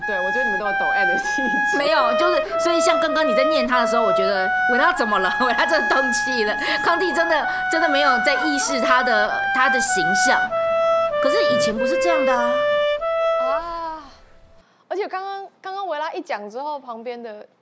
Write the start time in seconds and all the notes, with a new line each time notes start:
0.00 G#5
0.63 G5
1.23 G#5
1.83 D#5
2.50 E5
3.05 D#5
3.71 E5
4.32 F#5
4.94 G#5
7.41 F#5
8.66 E5
8.96 F#5
9.28 G5
9.87 F#5
10.49 E5
11.10 D5
11.76 C5
12.37 D5
12.99 E5